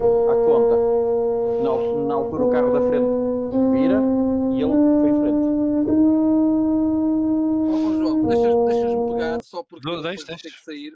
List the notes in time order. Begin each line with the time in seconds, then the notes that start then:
0.00 A#3
2.36 B3
3.51 C4
4.68 D4
5.88 D#4
8.24 A#3